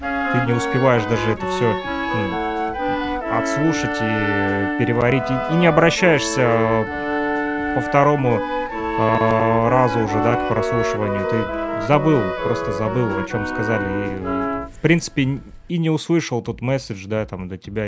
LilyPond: <<
  \new Staff \with { instrumentName = "flute" } { \time 4/4 \tempo 4 = 131 f''4 fis''4. gis''8 a''4 | gis''4 fis''4 g''8 fis''8 e''4 | fis''2. e''4 | d''4 cis''2 fis''4~ |
fis''2 gis''4 a''4~ | a''4 gis''4 fis''4 e''4 | dis''4 e''4 dis''4 cis''4~ | cis''4 b'2 gis'4 | }
  \new Staff \with { instrumentName = "oboe" } { \time 4/4 gis'4 cis''4 b'4 cis''4~ | cis''2 b'4 a'4~ | a'2. b'4~ | b'4 a'2.~ |
a'2 b'4 cis''4~ | cis''4 b'4 a'8 b'8 cis''4 | b'4. ais'8 b'2 | ais'4 fis'2 e'4 | }
  \new Staff \with { instrumentName = "clarinet" } { \time 4/4 cis'2 dis'8 f'8 fis'4 | e'2 d'4 e'4 | d'2. b4~ | b4 e'2 d'4~ |
d'2. e'4~ | e'4 d'8 e'8 fis'2~ | fis'4 e'4 fis'4 gis'4 | fis'8 e'8 dis'2 cis'4 | }
  \new Staff \with { instrumentName = "bassoon" } { \time 4/4 cis'8 c'8 ais4 gis4 fis4 | cis'8 b8 a4 b4 cis'4 | d'2. gis4~ | gis4 a2 d4~ |
d4 d'4 b4 a4~ | a4 b8 cis'8 d'4 ais4 | b8 ais8 gis4 fis4 e4 | fis4 b,2 cis4 | }
>>